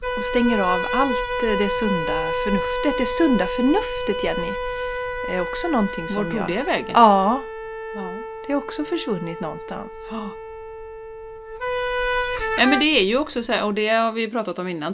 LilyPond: \new Staff \with { instrumentName = "oboe" } { \time 4/4 \tempo 4 = 150 b'1~ | b'1~ | b'1~ | b'1~ |
b'8. a'2.~ a'16~ | a'1~ | a'1~ | a'4 b'2 a'8 g'8 | }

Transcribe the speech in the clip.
Och stänger av allt det sunda förnuftet. Det sunda förnuftet Jenny är också någonting som Vart tog jag... det vägen? Ja, Ja. det är också försvunnit någonstans. Ja. Nej men det är ju också så här, och det har vi pratat om innan